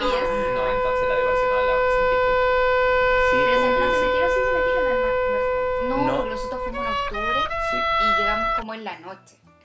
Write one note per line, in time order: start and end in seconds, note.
0.00 6.73 B4
6.73 7.10 C#5
7.13 7.49 D#5
7.49 8.61 E5